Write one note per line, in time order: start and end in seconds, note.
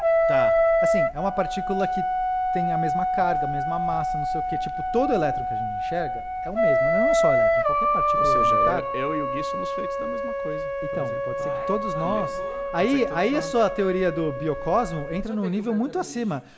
0.00 1.09 E5
1.09 6.54 F#5
6.54 7.63 E5
7.63 8.72 D5
8.72 15.26 C#5